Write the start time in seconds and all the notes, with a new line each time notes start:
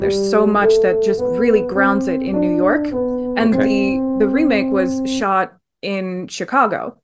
0.00 G3
0.61 A3
1.18 B3
1.74 C4
2.33 D4
2.91 B3
3.51 C4